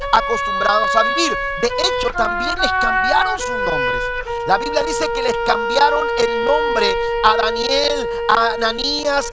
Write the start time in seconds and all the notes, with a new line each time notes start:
0.00 C#5
1.69 B4
2.14 F4
2.57 F#4
3.39 B4
4.25 A#4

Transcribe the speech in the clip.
acostumbrados a vivir. De hecho, también les cambiaron sus nombres. La Biblia dice que les cambiaron el nombre a Daniel Daniel, a Ananías,